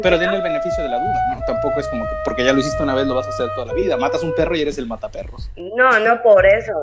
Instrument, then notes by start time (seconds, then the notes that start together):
flute
0.00 E5
0.88 F#5
1.39 E5
1.80 D#5
3.68 B4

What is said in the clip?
Pero denle el beneficio de la duda, ¿no? Tampoco es como que porque ya lo hiciste una vez lo vas a hacer toda la vida. Matas un perro y eres el mataperros. No, no por eso.